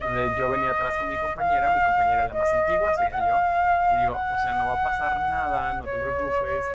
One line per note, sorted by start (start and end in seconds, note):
0.00 1.36 D#5
1.37 2.29 F5
2.31 2.96 D#5
2.96 3.08 F5
3.11 3.20 F#5
3.20 4.11 F5
4.12 5.83 F#5
5.84 6.74 C#5